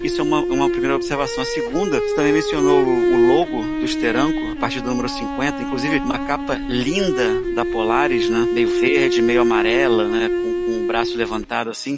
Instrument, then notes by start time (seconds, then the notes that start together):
viola
0.00 F4
1.14 A#4
1.73 G#4
2.56 F#4
2.84 F4
3.43 D#4
4.56 C#4
6.85 F#4
7.43 F4